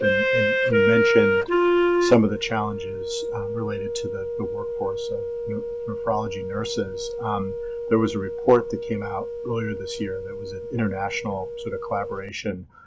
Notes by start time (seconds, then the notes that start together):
0.00 C5
0.71 A#4
1.48 F4
2.18 A#4